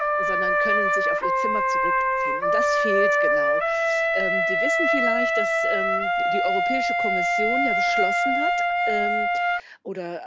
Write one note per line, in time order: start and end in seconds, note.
0.00 1.20 D5
1.21 2.41 C5
2.41 3.60 D5
3.60 5.99 E5
5.99 9.59 F5